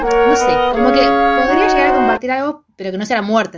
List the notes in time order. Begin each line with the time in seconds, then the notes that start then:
0.00 A#3 A#4 C#5 F#5
0.38 B3 D#5
0.72 G#4 C#5 F5
0.78 C#4
1.44 D#4 F#4 F#5
1.84 C5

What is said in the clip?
no sé, como que podría llegar a compartir algo, pero que no sea la muerte,